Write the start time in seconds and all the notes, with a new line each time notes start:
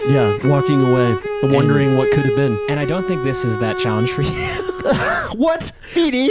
0.00 G#4
0.42 F#4
1.21 G#4
2.80 F#4